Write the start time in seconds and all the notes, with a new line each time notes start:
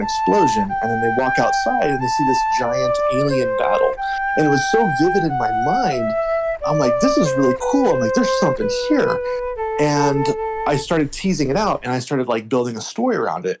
0.00 A5
0.68 G5
1.99 A5
2.63 D5
3.29 C5
3.96 G5
5.27 F#5
5.91 E5
6.61 D5
7.24 C5
7.60 B4
7.91 C5
8.59 B4
9.56 A4